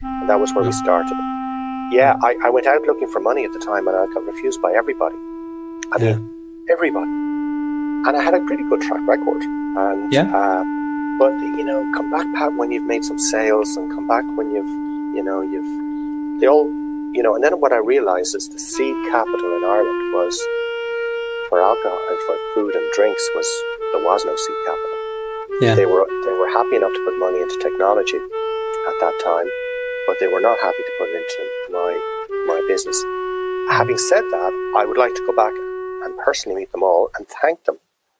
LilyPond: \new Staff \with { instrumentName = "clarinet" } { \time 4/4 \tempo 4 = 53 c'2 e'2~ | e'2 d'2~ | d'1~ | d'1~ |
d'8 e'8 f'4 ais'4 a'4 | ais'4 a'4. g'8 fis'4~ | fis'4 a'4 b'2 | a'8 g'8 fis'2. | }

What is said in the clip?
and that was where we started. Yeah, I, I went out looking for money at the time, and I got refused by everybody. I yeah. everybody. And I had a pretty good track record. And yeah. Uh, but you know, come back, Pat, when you've made some sales, and come back when you've, you know, you've they all, you know. And then what I realized is the seed capital in Ireland was for alcohol, and for food and drinks was there was no seed capital. Yeah. They were they were happy enough to put money into technology at that time, but they were not happy to put it into my my business. Having said that, I would like to go back and personally meet them all and thank them